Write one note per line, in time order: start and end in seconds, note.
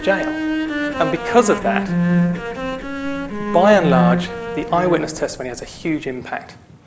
0.00 0.69 D#4
0.69 0.92 D4
0.92 1.15 C4
1.15 1.38 A#3
1.38 1.61 G#3
1.62 1.86 G3
1.88 2.35 F3
2.36 2.55 A#3
2.55 2.79 C4
2.82 3.29 C#4
3.29 3.76 G#3
3.76 4.23 F3
4.23 4.70 A#3
4.70 5.18 D#3